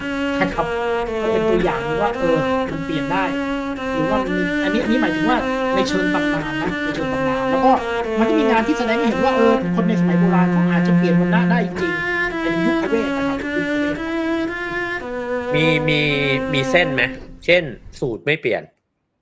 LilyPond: \new Staff \with { instrumentName = "cello" } { \time 4/4 \tempo 4 = 112 cis'4 ais4 a4 ais4 | c'4 cis'2 c'4 | d'4 dis'4 c'4 d'4 | dis'8 d'8 c'4. ais8 a4 |
ais4 c'4 f2~ | f2 f'4 e'4 | cis'4 d'4 e'4 f'4 | b2 c'2 | }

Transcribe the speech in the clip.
นะครับก็เป็นตัวอย่างหนึ่งว่า เออมันเปลี่ยนได้หรือว่ามีอันนี้อันนี้หมายถึงว่าในเชิงตำนานนะในเชิงตำนาน แล้วก็มันก็มีงานที่แสดงให้เห็นว่าเออคนในสมัยโบราณเขาอาจจะเปลี่ยนวันณะได้จริงๆหมายถึงยุคพระเวทนะครับ ยุคพระเวทนะอืมมีมีมีเส้นไหมเช่นสูตรไม่เปลี่ยน